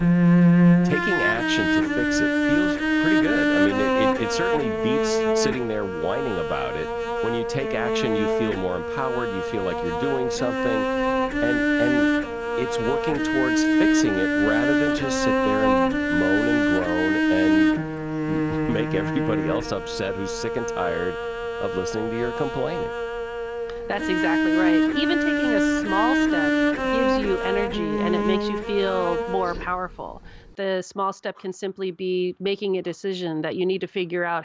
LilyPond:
\new Staff \with { instrumentName = "cello" } { \time 4/4 \tempo 4 = 65 f4 f'8 dis'8 d'4 dis'8 d'8 | c'8 ais8 a4 ais2~ | ais16 a4 ais2 c'8.~ | c'16 d'4 ais4 dis'4 d'8.~ |
d'16 c'4 d'4 dis'4 dis8.~ | dis4~ dis16 ais2~ ais8.~ | ais2 dis'4 d'4 | dis'8 d'8 c'8 ais8 gis4 ais4 | }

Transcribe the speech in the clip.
taking action to fix it feels pretty good. I mean, it, it, it, certainly beats sitting there whining about it. When you take action, you feel more empowered. You feel like you're doing something, and and it's working towards fixing it rather than just sit there and moan and groan and make everybody else upset who's sick and tired of listening to your complaining. That's exactly right. Even taking a small step gives you energy and it makes you feel more powerful. The small step can simply be making a decision that you need to figure out